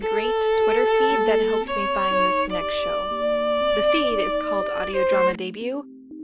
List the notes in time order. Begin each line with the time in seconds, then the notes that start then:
0.02 A4
1.67 C#5
2.49 D5
4.93 C5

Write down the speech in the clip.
great Twitter feed that helped me find this next show. The feed is called Audio Drama Debut.